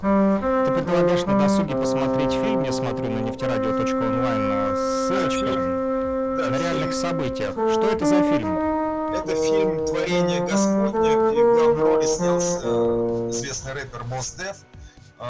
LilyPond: \new Staff \with { instrumentName = "bassoon" } { \time 4/4 \tempo 4 = 143 g4 c'4 f4 g4 | c1 | c'1~ | c'1~ |
c'2 a4 d'4 | dis'2 dis2 | f4 g4 a4 ais4 | dis4 f4 ais,2 | }